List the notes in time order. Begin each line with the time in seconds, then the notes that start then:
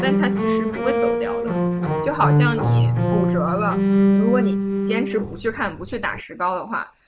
0.00 G3
0.37 A3
0.75 A#3
1.48 F3
1.86 D#3
2.22 D3
2.61 A#2
2.96 F3
3.70 G3